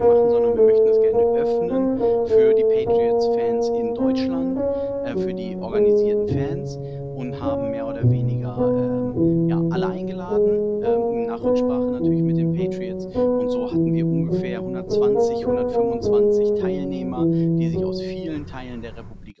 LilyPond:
\new Staff \with { instrumentName = "tuba" } { \time 4/4 \tempo 4 = 105 ais4 a4 ais4 c'8 ais8 | a4 ais2 c'4 | cis'4 fis4 gis4 cis4~ | cis4 cis'4 b,4 b4 |
e4 fis4 gis4 ais4 | b4 e4 fis4 b4 | e4 fis4 gis8 ais8 b8 ais8 | gis4 fis4 e4 fis4 | }